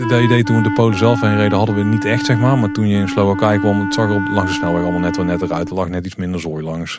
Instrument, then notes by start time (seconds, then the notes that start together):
clarinet
0.00 E4
0.41 D4
0.85 C#4
1.64 D4
2.88 C#4
3.29 D4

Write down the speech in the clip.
Dat idee toen we de Polen zelf heen reden hadden we niet echt, zeg maar. Maar toen je in Slowakije kwam, het zag er op, langs de snelweg allemaal net wat netter uit. Er lag net iets minder zooi langs.